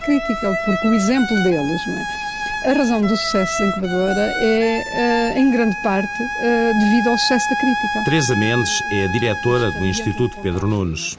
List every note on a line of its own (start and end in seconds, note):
0.00 1.13 E5
1.13 1.51 F#5
1.51 3.02 G#5
3.02 3.79 E5
3.84 4.59 F#5
4.59 5.35 A5
5.35 10.73 G#5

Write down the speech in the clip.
crítica, porque o exemplo deles, não é? A razão do sucesso da incubadora é, uh, em grande parte, uh, devido ao sucesso da crítica. Teresa Mendes é a diretora do Instituto Pedro Nunes.